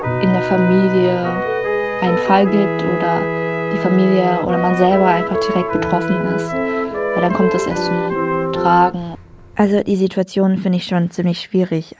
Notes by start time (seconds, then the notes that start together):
0.00 B2 D#4 F#4 B4
1.23 B3 F#4 B4 D#5
1.44 A3
1.64 G#3 G#4
2.05 B3 A4
2.26 F#4
2.44 E3 G#4 E5
4.46 B3 F#4 D#5
4.90 G#3 E4 E5
5.30 A3 C#5
5.49 A4
5.68 E3 B4
6.08 G#4
6.47 C4 A4 E5
6.89 G#3 B4 D5
7.29 A3 A4 C5
7.52 G3
7.70 F3 D4 G4 B4
8.09 E3 C4 C5
8.54 F3 A4
8.73 F4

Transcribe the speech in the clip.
in der Familie einen Fall gibt oder die Familie oder man selber einfach direkt betroffen ist, weil dann kommt das erst zum Tragen. Also die Situation finde ich schon ziemlich schwierig.